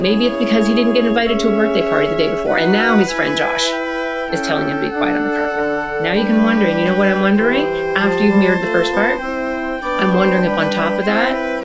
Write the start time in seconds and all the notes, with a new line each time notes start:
0.00 C#3 G#4 C#5
0.06 E4
1.23 C#4 G#4 C#5 E5
2.46 D#4 F#4 B4 F#5
3.07 E4 G#5
3.70 G5
4.29 C#4 A4
4.90 D4 F#5
5.54 D3
6.14 G3 B4 G5
7.35 E3 G4 C5
7.97 F3 A5
8.28 G3
8.58 A3 F4
8.90 B3
9.17 C4 E4 G5
9.81 B3 D4 D5
10.14 C5
10.43 G3 B4
11.02 C4 E4 C5
11.32 B4